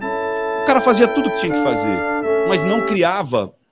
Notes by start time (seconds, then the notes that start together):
0.00 C#4 E4 A4 A5
0.72 G5
1.48 D4 F5
2.22 A3 C#4 E5
2.61 G4